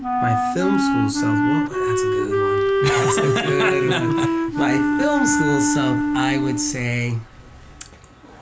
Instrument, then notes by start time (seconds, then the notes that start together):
clarinet
0.00 B3
0.56 C#4
1.12 D4
1.70 F#4
2.28 G4
3.42 F#4
3.96 E4
4.51 D4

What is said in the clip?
My film school self, whoa, that's a good one. That's a good one. My film school self, I would say,